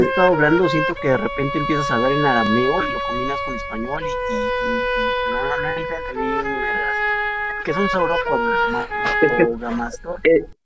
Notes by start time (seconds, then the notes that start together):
0.00 C5
0.31 A#4
0.62 C5
0.95 C#5
4.00 B4
6.15 A4
6.43 G#4
7.66 C#5
7.97 B4
8.24 A#4
8.89 G#4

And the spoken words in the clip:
estado hablando, siento que de repente empiezas a hablar en arameo y lo combinas con español y, y, y, no, no entendí ni me. ¿Qué es un saurópodo es que? Eh,